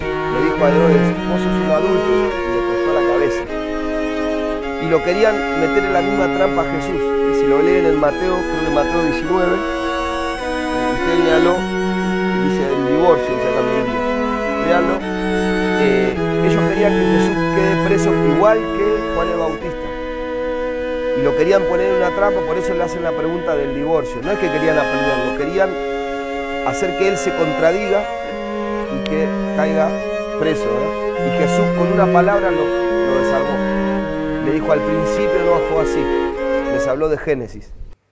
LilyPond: <<
  \new Staff \with { instrumentName = "violin" } { \time 4/4 \tempo 4 = 52 ais'4 dis''4 cis''4 dis''4 | f''2 gis'4 gis''4 | fis''2. dis''4 | e''4 fis''4 gis''2 |
fis''1~ | fis''4 gis''4 f''2~ | f''4 dis''2 f''8 dis''8 | cis''2 c''4 ais'8 c''16 cis''16 | }
  \new Staff \with { instrumentName = "violin" } { \time 4/4 fis'8 gis'8 ais'2 gis'4~ | gis'1 | cis''4 b'4 ais'4 b'4~ | b'4 a'4 gis'8 a'8 b'8 gis'8 |
cis''4 b'2.~ | b'4 dis''4 cis''2~ | cis''2~ cis''8 c''4. | ais'2 gis'2 | }
  \new Staff \with { instrumentName = "viola" } { \time 4/4 dis'4. fis'8 f'4 dis'4 | cis'2. e'4~ | e'4 dis'8 f'8 fis'2 | b8 cis'8 dis'4 e'2~ |
e'4 dis'2.~ | dis'4 gis'2. | ais'2 gis'4. fis'8 | f'4 dis'2 f'8 cis'8 | }
  \new Staff \with { instrumentName = "cello" } { \time 4/4 dis8 f8 fis8 gis8 ais4 c'4 | cis'4 cis4 cis'4 b4 | ais4 b8 cis'8 fis4 b8 a8 | gis4 fis4 e8 fis8 e4 |
a4 b2.~ | b4 c'4 cis'4. c'8 | ais8 gis8 g4 gis4 f4 | ais8 gis8 g8 dis8 gis8 ais8 cis'8 ais8 | }
>>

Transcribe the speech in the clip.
Le dijo a Herodes, vos sos un adúltero, y le costó la cabeza. Y lo querían meter en la misma trampa a Jesús. Eh, Si lo leen en Mateo, creo que Mateo 19, eh, ustedes léalo, eh, dice el divorcio, dice acá mi Biblia. Léalo. Eh, ellos querían que Jesús quede preso igual que Juan el Bautista. Y lo querían poner en una trampa, por eso le hacen la pregunta del divorcio. No es que querían aprenderlo, querían hacer que él se contradiga y que caiga preso. ¿verdad? Y Jesús con una palabra lo, lo desarmó. Le dijo, al principio no fue así. Les habló de Génesis,